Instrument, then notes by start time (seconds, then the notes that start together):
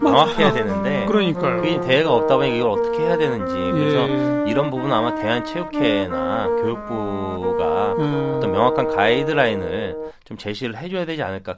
bassoon
0.00 A#3
0.35 A3
0.66 G3
1.33 F3
2.02 D#3
2.73 A#3
3.37 C4
4.05 D4
4.75 D#4
5.72 D4
6.08 C4
6.42 A#3
6.72 G#3
7.40 A#3
8.10 D#3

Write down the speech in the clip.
명확해야 되는데 그러니까요. 그게 대회가 없다 보니 이걸 어떻게 해야 되는지 그래서 예. 이런 부분은 아마 대한체육회나 교육부가 음. 어떤 명확한 가이드라인을 좀 제시를 해줘야 되지 않을까.